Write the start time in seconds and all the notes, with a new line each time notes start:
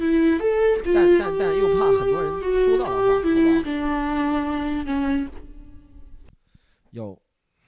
0.00 E4
0.40 A4
0.85 F4
1.22 G4
2.41 F#4
2.85 G4
3.23 E4
3.64 D4
4.85 C#4